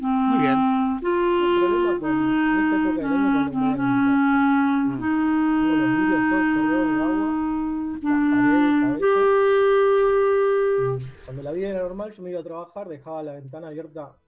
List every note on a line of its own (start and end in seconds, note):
0.00 1.00 C4
1.01 2.00 F4
2.00 2.99 D#4
2.99 3.49 C#4
3.50 3.75 C4
3.75 4.98 C#4
4.98 7.98 D#4
8.02 8.98 D4
8.98 10.98 G4